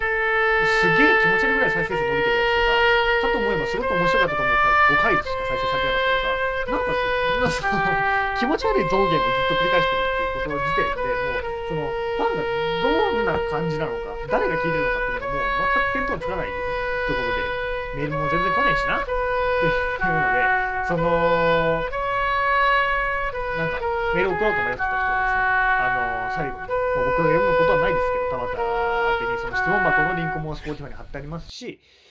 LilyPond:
\new Staff \with { instrumentName = "oboe" } { \time 4/4 \tempo 4 = 63 a'2 ais'2 | c''8 d''4 c''4. b'4 | g'4 c''2 cis''8 b'8 | ais'2. b'4 |
cis''4 b'2 cis''4 | b'4 fis'4 b'4 cis''4~ | cis''8 b'8 ais'8 gis'8 fis'2 | b'2 ais'4 fis'4 | }